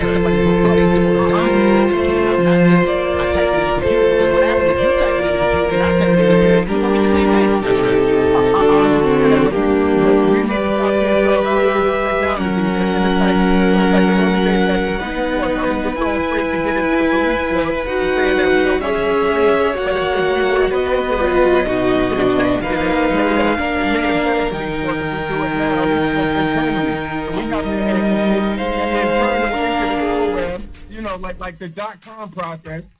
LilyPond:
<<
  \new Staff \with { instrumentName = "violin" } { \time 4/4 \tempo 4 = 63 c''2. d''4 | c''4 d''4 c''4 ais'4 | a'2 g'4 d''4 | e''4 fis''2.~ |
fis''8. gis''2 fis''4 e''16~ | e''8. fis''4 dis''2 f''16~ | f''4.~ f''16 g''2~ g''16~ | g''4 dis''4 f''2 | }
  \new Staff \with { instrumentName = "violin" } { \time 4/4 a'4. ais'8 c''4. ais'8 | a'8 c''4 ais'4 a'8 g'4~ | g'4 fis'4 d'4 b'4~ | b'4 ais'2~ ais'8. b'16~ |
b'2.~ b'8. cis''16~ | cis''4.~ cis''16 b'4 fis'4 b'16~ | b'8. ais'2.~ ais'16~ | ais'2 c''4 ais'8 gis'8 | }
  \new Staff \with { instrumentName = "viola" } { \time 4/4 f'1~ | f'2~ f'8 dis'8 d'4 | dis'4 d'8 c'8 ais4 g'4~ | g'4 cis'2~ cis'8. dis'16~ |
dis'8. e'2 fis'4 gis'16~ | gis'8. fis'4. f'8 dis'8 d'8 dis'16~ | dis'8. d'4 dis'2~ dis'16~ | dis'2. d'4 | }
  \new Staff \with { instrumentName = "cello" } { \time 4/4 f4. g8 a8 f8 ais4 | a4 ais4 f4 g4 | c4 d4 g2~ | g4 fis2~ fis8. b16~ |
b8. e'2 dis'4 cis'16~ | cis'8. ais4 b4 b,4 ais16~ | ais16 gis8 ais4 dis2~ dis16~ | dis4 g4 gis4 ais4 | }
>>